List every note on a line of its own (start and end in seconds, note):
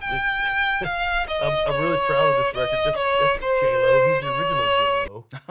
0.00 0.84 G5
0.84 1.26 F5
1.28 1.69 D#5
1.69 2.54 C#5
2.54 2.95 D#5
2.95 3.37 C#5
3.41 4.21 C5
4.21 5.06 C#5